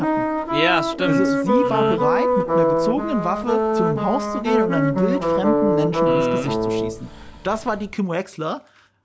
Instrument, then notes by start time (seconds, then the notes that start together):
bassoon
0.00 D#4
0.46 E4
0.98 C#4
1.45 B3
1.72 A3
1.96 B3
2.47 E3
2.95 G#3
3.46 A3
3.94 G#3
4.44 A3
4.68 C#4
4.95 F#3
5.20 E3
5.41 D3
5.91 E3
6.44 A2